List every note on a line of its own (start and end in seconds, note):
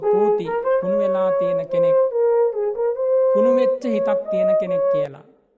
0.01 0.44 G#4
0.44 0.63 A#4
0.63 0.81 C5
0.81 1.66 C#5
1.69 2.11 C5
2.11 2.53 A#4
2.53 2.74 G#4
2.75 2.95 A#4
2.95 3.80 C5
3.81 4.23 C#5
4.25 4.66 D#5
4.66 5.06 C#5